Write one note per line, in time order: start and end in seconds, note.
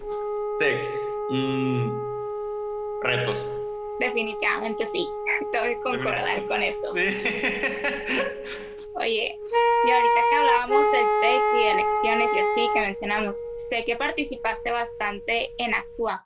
0.00 9.51 G#4
9.51 10.60 A#4
10.68 12.83 G#4
12.83 16.08 A#4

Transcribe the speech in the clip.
Tech. Mm. Retos. Definitivamente sí. Tengo que concordar con eso. Sí. Oye, y ahorita que hablábamos del tech y de elecciones y así que mencionamos, sé que participaste bastante en Actúa.